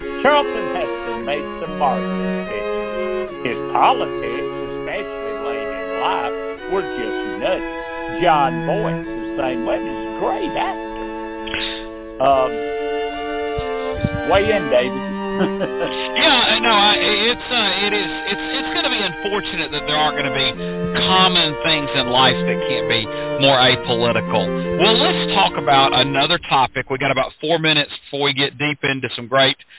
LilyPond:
<<
  \new Staff \with { instrumentName = "violin" } { \time 4/4 \tempo 4 = 73 cis''2 dis''2 | cis''2 e''2 | fis''4 gis''2 a''4~ | a''2. f''4~ |
f''4 g''4 ais''4 a''4~ | a''4 g''2. | f''4 dis''4 d''4 c''4 | d''8 dis''8 c''2 ais'4 | }
  \new Staff \with { instrumentName = "violin" } { \time 4/4 gis'4 ais'8 cis''4. c''4 | gis'2 cis''2 | b'2. cis''4~ | cis''2. a'4 |
d''2. dis''4 | d''4 ais'2. | c''4 a'4 ais'4 a'4 | ais'4. a'16 g'16 a'4 f'4 | }
  \new Staff \with { instrumentName = "viola" } { \time 4/4 f'2 ais'4 gis'8 fis'8 | f'2 gis'4 a'4 | fis'4 e'2.~ | e'2. d'4 |
a'4 d'4 g'2 | f'4 dis'2. | c'4 f'2.~ | f'4. c'8 f'8 dis'8 d'4 | }
  \new Staff \with { instrumentName = "cello" } { \time 4/4 cis'8 c'8 ais8 gis8 fis4 gis4 | cis2 cis'2 | dis'4 e'4 e4 a4~ | a2. d'4~ |
d'8 c'8 ais8 a8 g4 c'4 | d'4 dis'2. | a4 f4 ais4 f8 dis8 | d8 ais,8 f2 ais,4 | }
>>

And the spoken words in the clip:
Charlton Heston made some marvelous pictures. His politics, especially late in life, were just nutty. John Boyce, the same way. He's a great actor. Um, in, David. Yeah, no, I, it's uh, it is it's it's going to be unfortunate that there aren't going to be common things in life that can't be more apolitical. Well, let's talk about another topic. We got about four minutes before we get deep into some great